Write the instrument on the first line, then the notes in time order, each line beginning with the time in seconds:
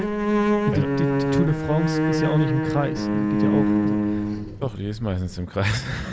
cello
0.00 G#3
0.75 C#3
1.47 D#3
2.95 G#2